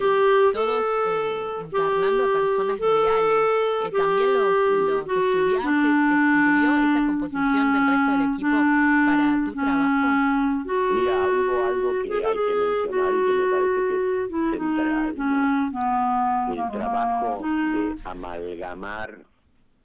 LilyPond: \new Staff \with { instrumentName = "clarinet" } { \time 4/4 \tempo 4 = 107 g'4 a'2 g'4~ | g'4 a'2 g'4~ | g'4 fis'4 d'2~ | d'4 cis'2 d'4~ |
d'4 cis'2 fis'4~ | fis'4. gis'16 a'16 gis'4 fis'4~ | fis'4. e'8 dis'4 cis'4 | b4. ais16 gis16 ais4 dis'4 | }